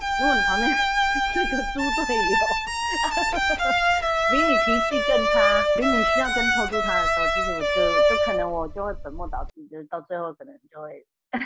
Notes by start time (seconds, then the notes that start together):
0.00 G5
1.77 A5
2.66 A#5
3.11 A5
3.35 G5
3.58 F5
4.02 E5
4.91 D5
5.82 E5
6.24 F#5
6.72 E5
7.60 D5